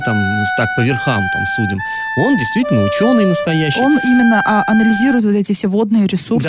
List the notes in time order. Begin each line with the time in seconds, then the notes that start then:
0.00 F#5
0.88 G5
1.76 A5
2.62 D5
3.47 G5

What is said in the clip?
там так по верхам там судим. Он действительно ученый настоящий. Он именно а, анализирует вот эти все водные ресурсы.